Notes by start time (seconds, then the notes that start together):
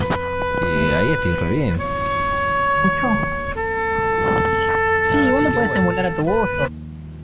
0.00 B4
1.77 C#5
3.55 A4
6.26 B4